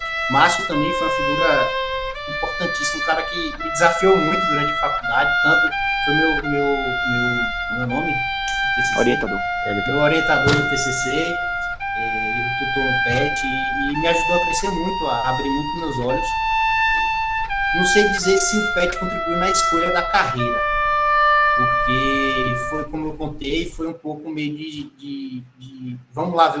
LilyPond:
\new Staff \with { instrumentName = "oboe" } { \time 4/4 \tempo 4 = 84 e''4 c''2 d''4~ | d''4 e''2 f''4 | g''4 f''2 g''4~ | g''4 f''2.~ |
f''8 g''2. a''8~ | a''8 ais''2 a''4.~ | a''8 g''4 f''4 e''4.~ | e''8 d''2.~ d''8 | }